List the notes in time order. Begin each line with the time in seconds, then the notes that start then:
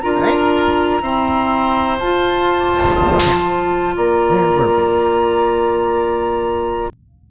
0.00 D4 F4 A#4 A#5
1.01 C4 E4 C5
1.98 F4 A5
2.99 F3
3.95 A#3 D5 A#5